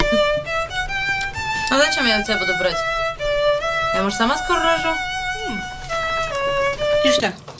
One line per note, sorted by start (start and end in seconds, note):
0.00 0.44 D5
0.45 0.68 E5
0.70 0.88 F#5
0.88 1.33 G5
1.33 1.79 A5
1.81 2.25 G5
2.25 2.70 F#5
2.71 3.16 E5
3.19 3.60 D5
3.60 4.05 E5
4.08 5.88 F#5
5.89 6.30 E5
6.30 6.75 C#5
6.78 7.20 D5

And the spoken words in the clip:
А зачем я у тебя буду брать? Я, может, сама скоро рожу? Ишь ты,